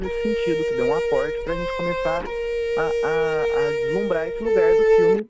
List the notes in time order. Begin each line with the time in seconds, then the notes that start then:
0.03 A#4
1.46 C5
2.25 A#4
4.45 A4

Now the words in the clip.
nesse sentido, que deu um aporte para a gente começar a, a, a, deslumbrar esse lugar do filme